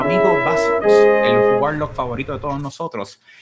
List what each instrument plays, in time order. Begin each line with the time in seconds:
0.00 tuba C#4, trombone E4, horn G#4, trumpet E5
0.44 horn A#4
0.80 tuba G#3, trombone G#4, horn C5, trumpet D#5